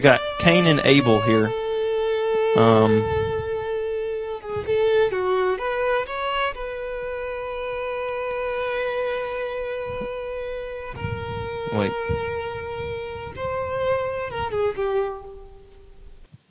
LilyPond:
\new Staff \with { instrumentName = "violin" } { \time 4/4 \tempo 4 = 126 d''2 cis''4 a'4~ | a'1~ | a'4~ a'16 gis'8 a'4 fis'4 b'16~ | b'8. cis''4 b'2~ b'16~ |
b'1~ | b'2. ais'4~ | ais'1 | c''2 ais'8 gis'8 g'4 | }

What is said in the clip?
got Cain and Abel here. Um, wait.